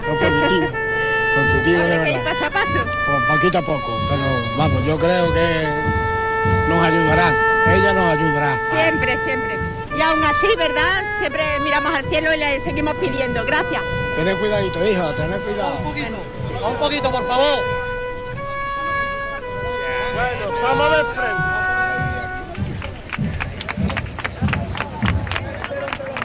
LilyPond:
\new Staff \with { instrumentName = "oboe" } { \time 4/4 \tempo 4 = 85 ais'4 a'2 b'8 cis''8 | d''4 cis''2 b'4 | a'1~ | a'2 d''4 b'8 gis'8 |
cis''4 b'2.~ | b'2.~ b'8 ais'8 | b'2 cis''4. b'8~ | b'4 ais'4 fis'2 | }